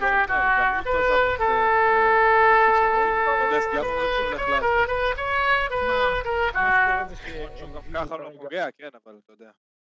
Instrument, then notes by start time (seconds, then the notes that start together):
oboe
0.00 G4
0.27 F#4
0.85 B4
1.39 A4
3.81 B4
4.36 C#5
4.61 A#4
4.87 B4
5.17 C#5
5.70 B4
6.24 A#4
6.54 F#4